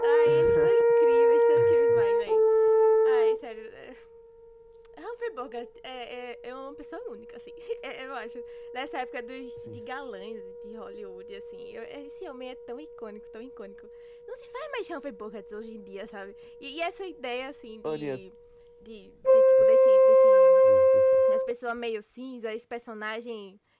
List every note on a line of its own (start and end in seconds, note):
0.00 2.26 A#4
2.27 3.39 A4
3.39 19.24 A#4
19.25 21.51 C5